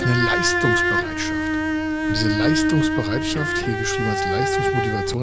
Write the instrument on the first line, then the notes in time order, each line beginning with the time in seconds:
cello
0.00 F4
1.03 D#4
3.38 F4
3.63 G4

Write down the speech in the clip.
ist eine Leistungsbereitschaft. Und diese Leistungsbereitschaft, hier geschrieben als Leistungsmotivation,